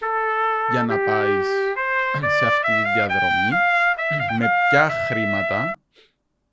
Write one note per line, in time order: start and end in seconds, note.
0.01 0.89 A4
0.89 1.76 G4
1.76 2.20 C5
2.22 2.63 D5
2.63 2.85 E5
2.85 3.07 F5
3.09 3.51 G5
3.51 3.95 F5
3.97 4.19 E5
4.19 4.28 F5
4.28 4.39 G5
4.41 4.85 F5
4.88 5.75 E5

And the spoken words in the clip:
για να πάεις σε αυτή τη διαδρομή, με ποια χρήματα